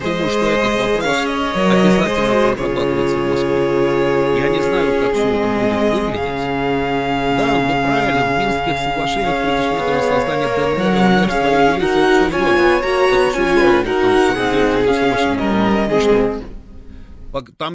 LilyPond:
<<
  \new Staff \with { instrumentName = "violin" } { \time 4/4 \tempo 4 = 117 dis''2 f''8 dis''4.~ | dis''4 cis''2.~ | cis''2 dis''2 | f''1~ |
f''1~ | f''4 fis''4 f''4 fis''4 | gis''4 ais''4 gis''4 fis''4~ | fis''4 f''4 dis''2 | }
  \new Staff \with { instrumentName = "violin" } { \time 4/4 c''2 cis''2 | c''4 gis'2.~ | gis'1~ | gis'1~ |
gis'2 cis''2~ | cis''2. ais'4 | cis''2~ cis''8 b'8 ais'4 | gis'2 ais'4 gis'4 | }
  \new Staff \with { instrumentName = "viola" } { \time 4/4 gis'2. ais'4 | gis'8 fis'8 f'2.~ | f'2 c'2 | cis'1~ |
cis'2 gis'2 | ais'2 gis'4 fis'4 | f'4 fis'4 f'4 fis'4 | dis'4 cis'2 c'4 | }
  \new Staff \with { instrumentName = "cello" } { \time 4/4 gis2 cis'4 fis4 | gis4 cis2.~ | cis4 cis'4 gis2 | cis1~ |
cis2 cis'4 b4 | ais4 fis4 cis'4 dis'4 | cis'8 b8 ais8 b8 cis'4 dis'4 | c'4 cis'4 g4 gis4 | }
>>